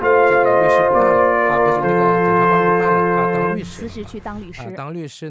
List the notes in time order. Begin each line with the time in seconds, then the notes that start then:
0.00 A3 F4 C5 F5
0.44 D#5
0.93 A#3 D5
1.41 A#4
1.81 F3 A4 C5